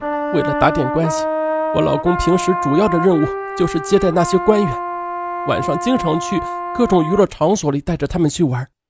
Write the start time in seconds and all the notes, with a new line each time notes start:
0.00 D4
1.03 D#4
2.05 F4
3.10 G4
4.15 F4